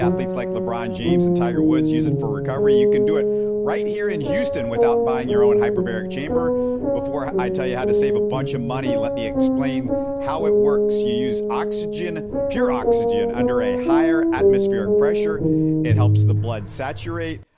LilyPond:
\new Staff \with { instrumentName = "tuba" } { \time 4/4 \tempo 4 = 117 fis2 f4 dis4 | cis4 gis2.~ | gis16 cis'4 ais4 gis4 fis8.~ | fis16 b4 cis'4 fis4 gis8.~ |
gis16 cis4 cis'4 c'4 cis'8.~ | cis'16 gis2.~ gis8. | cis'8 b8 ais4 b4 e'4 | g4 gis4 dis4 gis,4 | }